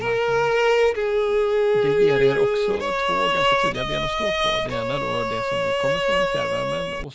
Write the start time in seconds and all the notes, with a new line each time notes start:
0.00 A#4
0.94 G#4
2.80 C#5
3.74 D#5
4.69 C#5